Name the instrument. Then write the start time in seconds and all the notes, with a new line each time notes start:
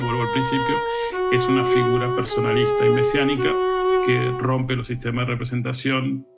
violin
0.00 A#4
1.12 F#4
2.29 G#4
3.37 F#4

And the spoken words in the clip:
vuelvo al principio, es una figura personalista y mesiánica que rompe los sistemas de representación